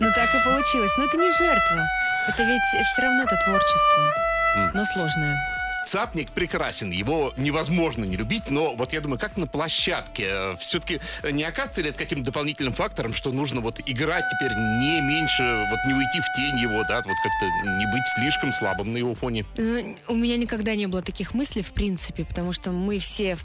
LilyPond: \new Staff \with { instrumentName = "trumpet" } { \time 4/4 \tempo 4 = 102 e''4 d''4 e''4 fis''4 | g''4 fis''8 e''8 d''4 e''4 | fis''2 e''2~ | e''1~ |
e''1~ | e''1 | fis''1~ | fis''4 a''4 fis''2 | }